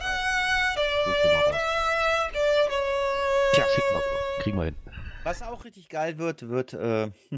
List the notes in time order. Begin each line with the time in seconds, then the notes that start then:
0.00 F#5
0.76 D5
1.52 E5
2.34 D5
2.69 C#5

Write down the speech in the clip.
geil. Also such ich dir mal raus. Tja. Schick mal rüber. Kriegen wir hin. Was auch richtig geil wird, wird, äh,